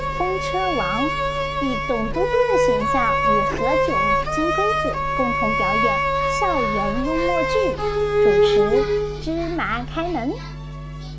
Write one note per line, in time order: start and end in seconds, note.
0.00 2.12 C#5
2.14 2.80 B4
2.80 3.51 C#5
3.57 3.89 C5
3.89 4.24 C#5
4.25 4.93 D#5
4.93 7.04 C#5
7.04 7.75 C5
7.77 9.18 G#4